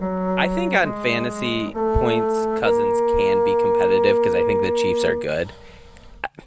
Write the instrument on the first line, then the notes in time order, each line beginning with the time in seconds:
bassoon
0.00 F#3
0.83 G#3
1.73 A3
2.62 A#3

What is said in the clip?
I think on fantasy points, Cousins can be competitive because I think the Chiefs are good.